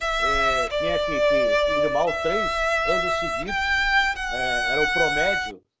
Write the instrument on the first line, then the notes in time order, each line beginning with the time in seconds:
violin
0.00 E5
0.70 D5
2.07 E5
3.47 G5
4.15 F#5